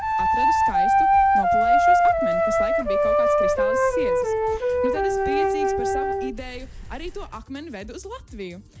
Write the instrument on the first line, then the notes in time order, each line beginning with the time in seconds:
flute
0.00 A5
0.72 G5
1.43 F5
2.12 E5
2.85 D5
3.56 C5
3.90 B4
4.23 A4
4.60 B4
4.94 G4